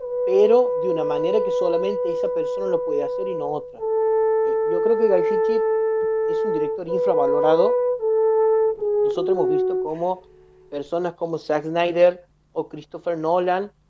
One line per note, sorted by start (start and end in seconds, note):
0.00 3.78 B4
3.78 6.82 A4
6.87 7.99 B4
7.99 8.75 A4
8.78 9.14 G#4
9.14 9.90 F#4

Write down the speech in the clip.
pero de una manera que solamente esa persona lo puede hacer y no otra. Eh, yo creo que Guy Ritchie es un director infravalorado. Nosotros hemos visto cómo personas como Zack Snyder o Christopher Nolan